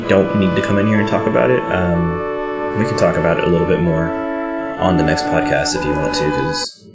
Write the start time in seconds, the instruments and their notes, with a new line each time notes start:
0.00 bassoon G#3, clarinet E4, oboe B4, flute D5
0.92 bassoon A3, oboe A4, flute C#5
1.90 bassoon D3, clarinet F#4, flute D5
3.81 bassoon C#4, clarinet E4, flute E5
4.74 clarinet D4, bassoon D4, flute F#5
5.69 bassoon B3, oboe B4, flute G#5